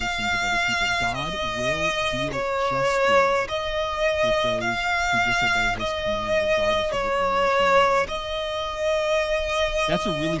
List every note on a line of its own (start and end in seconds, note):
0.00 1.14 F5
1.14 2.30 D#5
2.32 3.47 C#5
3.48 4.60 D#5
4.60 5.76 F5
5.79 6.91 D#5
6.91 8.07 C#5
8.08 10.38 D#5